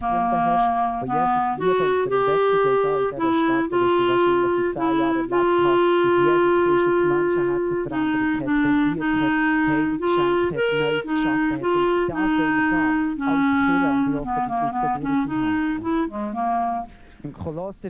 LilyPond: \new Staff \with { instrumentName = "clarinet" } { \time 4/4 \tempo 4 = 114 ais2 b4 fis'4 | g'2 e'4 f'4~ | f'4 e'4 f'2~ | f'2. dis'4 |
d'4 dis'2 f'4 | ais'4 dis'4 f'4 dis'4~ | dis'4 cis'2 b8 ais8 | b8 cis'8 dis'4 e'8 gis8 ais4 | }